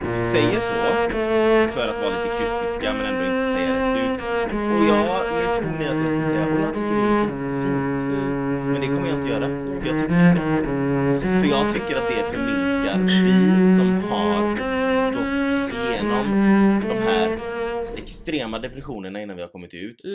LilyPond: \new Staff \with { instrumentName = "cello" } { \time 4/4 \tempo 4 = 107 ais,4 ais4 a4 ais4~ | ais4 c'2~ c'8 ais8 | gis4 ais4 dis2 | gis4 cis2.~ |
cis4. dis8 f8 dis8 cis4 | fis8 gis8 ais4 cis'4 fis4~ | fis4 gis4 c'4 cis'4 | ais8 gis8 g4 a4 ais4 | }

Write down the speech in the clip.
säger så för att vara lite kryptiska men ändå inte säga rätt ut. Och ja, nu tror ni att jag ska säga och jag tycker det är jättefint. Mm. Men det kommer jag inte göra, Nej. för jag tycker inte det. Nej. För jag tycker att det förminskar vi som har gått igenom de här extrema depressionerna innan vi har kommit ut, Mm.